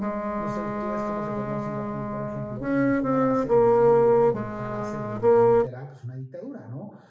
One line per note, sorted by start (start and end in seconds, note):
0.00 2.60 G#3
2.60 3.02 C#4
3.02 3.46 C4
3.47 4.33 A#3
4.33 5.20 G#3
5.21 5.64 A#3